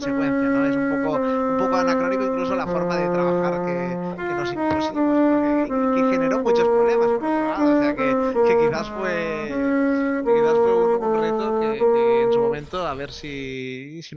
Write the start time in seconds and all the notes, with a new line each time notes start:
0.00 C#4
1.11 C4
2.64 F3
4.16 F4
4.55 D#4
4.93 D4
5.68 C4
6.44 A#3
7.20 D#4
7.56 D4
7.96 C4
8.33 A#3
8.73 G#3
9.48 C#4
10.24 A#3
10.99 A3
11.78 A#3